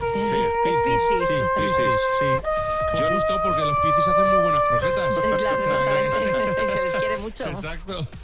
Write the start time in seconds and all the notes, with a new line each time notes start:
0.00 A#4
1.19 C5
2.43 D#5
3.60 D5
4.81 C5